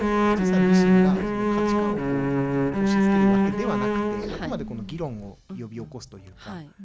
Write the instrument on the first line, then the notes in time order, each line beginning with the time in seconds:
cello
0.00 G#3
0.37 F#3
1.21 G#3
1.97 C#3
2.72 G3
3.51 G#3